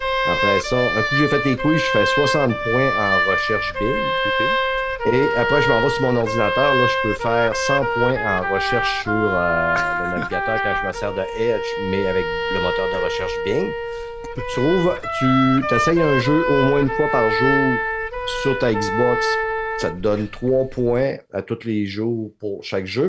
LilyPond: \new Staff \with { instrumentName = "oboe" } { \time 4/4 \tempo 4 = 96 c''4 d''4. c''4. | d''2 c''2 | ais'2 c''4. ais'8 | c''8 ais'8 gis'8 g'4 f'4.~ |
f'8 g'4 ais'2~ ais'8~ | ais'2. b'4 | e''4 d''8 c''8 b'4 a'4~ | a'4 b'4 a'2 | }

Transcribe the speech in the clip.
Après ça, un coup que j'ai fait les quiz, je fais 60 points en recherche Bing. OK. Et après, je m'en vais sur mon ordinateur. Là, je peux faire 100 points en recherche sur euh, le navigateur quand je me sers de Edge, mais avec le moteur de recherche Bing. Tu trouves, tu essayes un jeu au moins une fois par jour sur ta Xbox. Ça te donne 3 points à tous les jours pour chaque jeu.